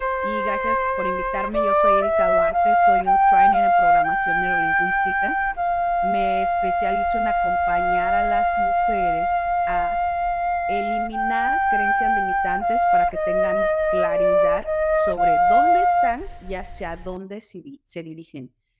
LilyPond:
\new Staff \with { instrumentName = "flute" } { \time 4/4 \tempo 4 = 119 c''2. d''4 | e''4 f''4 g''4 f''4 | g''2. f''4~ | f''1~ |
f''1~ | f''2 g''2~ | g''4 f''4 dis''2 | d''4 dis''4 f''2 | }